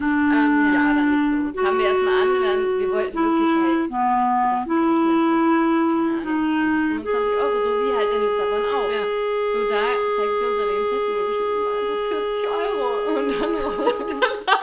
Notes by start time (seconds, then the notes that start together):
0.00 D4
1.53 F#4
3.13 E4
3.89 B3
4.66 E4
6.21 D#4
7.02 G#4